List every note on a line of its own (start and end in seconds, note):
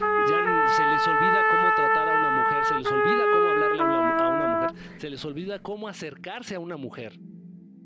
0.00 0.45 G#4
0.45 2.83 A4
2.84 3.78 G#4
3.78 4.74 E4